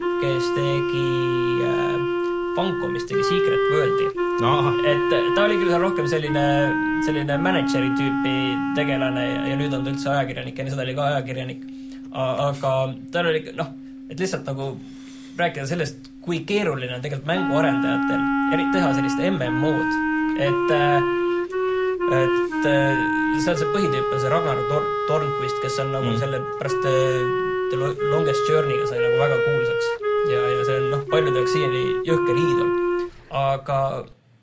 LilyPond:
\new Staff \with { instrumentName = "clarinet" } { \time 4/4 \tempo 4 = 58 f'2. g'4 | f'2 dis'4 cis'4~ | cis'2 c'2~ | c'1~ |
c'8. cis'2 dis'4 f'16~ | f'8. fis'8 f'8 dis'4 gis'4~ gis'16~ | gis'4.~ gis'16 fis'4~ fis'16 gis'4 | ais'4 gis'4 fis'4 f'4 | }